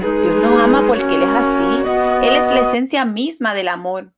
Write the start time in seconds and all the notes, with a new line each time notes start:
0.00 G#3 D#4 G#4 B4
0.92 A#3 C#4 F#4 C#5
1.83 B3 D#5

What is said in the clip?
Dios nos ama porque Él es así. Él es la esencia misma del amor.